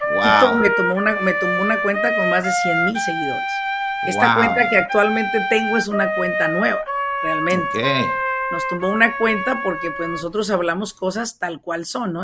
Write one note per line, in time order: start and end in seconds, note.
0.00 0.44 D5
0.44 0.93 A#4
0.95 1.92 D5
1.92 2.41 D#5
2.43 2.92 F5
2.94 4.37 G5
4.37 4.86 F5
4.88 5.87 G5
5.90 6.85 D#5
6.85 7.82 C#5
7.82 8.80 C5
8.80 10.27 C#5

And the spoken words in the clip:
Wow. TikTok me tumbó una, me tumbó una cuenta con más de 100 mil seguidores. Esta cuenta que actualmente tengo es una cuenta nueva, realmente. Nos tumbó una cuenta porque pues nosotros hablamos cosas tal cual son, ¿no?